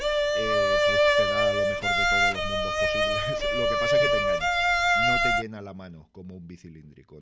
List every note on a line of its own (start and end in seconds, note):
0.00 1.81 D5
1.82 2.33 F5
2.34 3.38 D#5
3.40 4.40 D5
4.40 5.42 F5